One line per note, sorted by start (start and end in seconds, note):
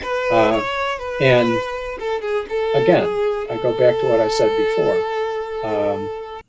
0.02 0.51 B4
0.51 0.98 C#5
0.98 1.98 B4
1.99 2.21 A4
2.21 2.45 G#4
2.49 2.98 A4
2.98 3.47 G#4
3.47 6.41 A4